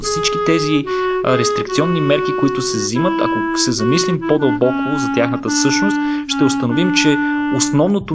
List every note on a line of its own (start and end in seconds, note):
0.02 0.83 G#4
0.83 1.23 F#4
1.23 1.65 G#4
1.66 2.91 F#4
2.92 3.75 E4
3.75 4.17 F#4
4.18 4.38 E4
4.38 4.59 D4
4.59 5.42 C#4
5.43 6.26 D4
6.26 6.66 C#4
6.66 7.91 D4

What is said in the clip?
всички тези рестрикционни мерки, които се взимат, ако се замислим по-дълбоко за тяхната същност, ще установим, че основното